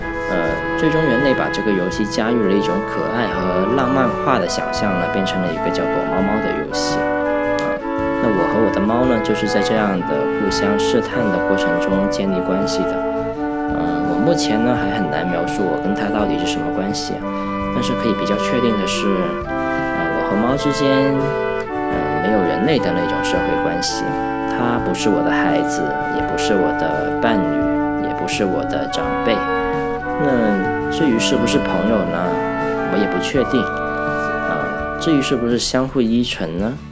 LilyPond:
<<
  \new Staff \with { instrumentName = "flute" } { \time 4/4 \tempo 4 = 54 b'2 cis''4 d''4 | e''2 d''4 cis''4 | b'4 a'4 d''4 e''4 | fis''2.~ fis''8 d''8~ |
d''4. e''2 fis''8~ | fis''8 g''2 fis''4.~ | fis''8 e''8 fis''2. | e''2 d''2 | }
  \new Staff \with { instrumentName = "oboe" } { \time 4/4 gis'2 a'2 | b'4 a'8 gis'8 fis'8 gis'8 a'4 | gis'4 a'4 fis'4 a'4~ | a'2.~ a'8 b'8~ |
b'4. g'4 c''8 b'8 a'8~ | a'8 b'4 a'2~ a'8~ | a'2 cis''4 fis'4 | b'4 a'8 g'8 fis'2 | }
  \new Staff \with { instrumentName = "clarinet" } { \time 4/4 e'2. fis'4 | b4 cis'4 d'4 e'4~ | e'8 b8 cis'4 d'4 cis'4 | d'1~ |
d'8 g'8 f'8 e'4 a'8 g'8 fis'8 | e'8 d'4 e'4 d'4.~ | d'2 cis'4 d'4~ | d'4 cis'4 a2 | }
  \new Staff \with { instrumentName = "bassoon" } { \time 4/4 e2 a8 gis8 fis4 | gis4 a4 b4 cis'8 d'8 | e'8 e8 a4 b4 a4 | d'2 d4. g8~ |
g4. c'8 b8 a4 d'8 | cis'8 b4 cis'4 d'4 d8~ | d8 d'4 cis'8 b8 ais8 b8 a8 | g4 a4 d2 | }
>>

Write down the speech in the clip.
呃，最终人类把这个游戏加入了一种可爱和浪漫化的想象呢，变成了一个叫躲猫猫的游戏。啊，那我和我的猫呢，就是在这样的互相试探的过程中建立关系的。嗯，我目前呢还很难描述我跟它到底是什么关系，但是可以比较确定的是，呃，我和猫之间，嗯，没有人类的那种社会关系。他不是我的孩子，也不是我的伴侣，也不是我的长辈。那至于是不是朋友呢？我也不确定。啊，至于是不是相互依存呢？